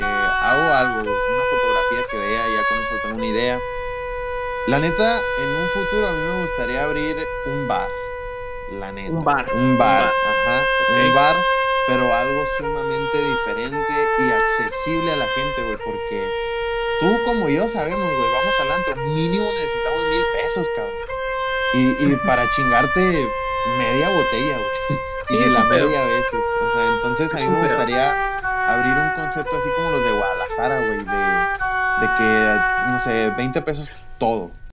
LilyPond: \new Staff \with { instrumentName = "oboe" } { \time 4/4 \tempo 4 = 57 fis'4 b'4 cis''4 b'4~ | b'1~ | b'4 c''2. | ais'4 a'4 c''4 ais'4~ |
ais'4 c''4 ais'2 | c''4 d''4 c''2 | d''8 c''8 ais'4 a'8 g'8 fis'4 | b'4 a'8 g'8 fis'2 | }